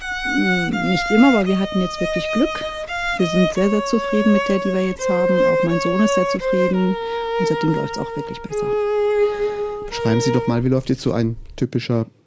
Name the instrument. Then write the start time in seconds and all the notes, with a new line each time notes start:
violin
0.00 F#5
0.72 F5
1.45 D#5
2.87 F5
3.19 D#5
3.55 C#5
4.98 C5
5.68 C#5
6.39 C5
6.73 A#4
8.48 G#4
9.89 A#4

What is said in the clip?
Nicht immer, aber wir hatten jetzt wirklich Glück. Wir sind sehr, sehr zufrieden mit der, die wir jetzt haben. Auch mein Sohn ist sehr zufrieden und seitdem läuft es auch wirklich besser. Beschreiben Sie doch mal, wie läuft jetzt so ein typischer